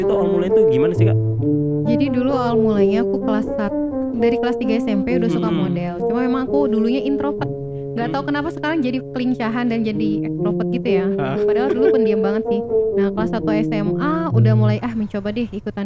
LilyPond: \new Staff \with { instrumentName = "tuba" } { \time 4/4 \tempo 4 = 130 g4 a4 a,4 d4 | d'8 c'8 b8 a8 g4 c'8 cis'8 | d'8 c'8 ais4 c'4 f4~ | f4 ais4 gis2 |
cis1~ | cis4. dis4 f4 g8~ | g8 gis4 a4. ais8 a8 | g8 f8 dis4 f4 ais,4 | }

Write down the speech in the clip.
itu awal mulanya itu gimana sih Kak? Jadi dulu awal mulanya aku kelas 1 dari kelas 3 SMP udah suka Mm-mm. model. Cuma memang aku dulunya introvert. Gak tahu Hmm. kenapa sekarang jadi kelincahan dan jadi ekstrovert gitu ya. Ah. Padahal dulu pendiam banget sih. Nah kelas 1 SMA udah mulai ah mencoba deh ikutan